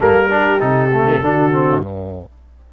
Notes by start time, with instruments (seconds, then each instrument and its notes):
0.00 tuba G3, trombone A#3, horn A4, trumpet A#4
0.29 trombone D4, horn G4
0.60 tuba C3, trombone D#4, trumpet A4
0.92 trombone A3
1.22 tuba D3, trombone D4, horn F#4
1.51 trombone C4